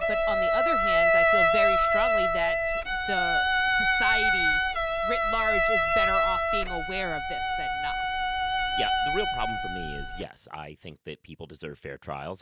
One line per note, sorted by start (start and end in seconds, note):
0.00 2.84 E5
2.84 4.74 F#5
4.74 6.65 E5
6.67 10.23 F#5